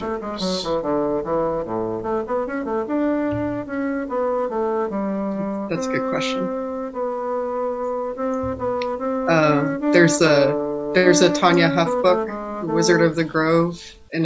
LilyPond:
\new Staff \with { instrumentName = "bassoon" } { \time 4/4 \tempo 4 = 147 a8 gis8 fis8 e8 d4 e4 | a,4 a8 b8 cis'8 a8 d'4~ | d'4 cis'4 b4 a4 | g2 c'2~ |
c'4 b2. | c'4 b4 c'4 cis'4 | d'4 d2 d'4 | cis'4 b8 a8 gis4 a4 | }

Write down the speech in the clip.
yours? That's a good question. Uh, there's a there's a Tanya Huff book, The Wizard of the Grove, and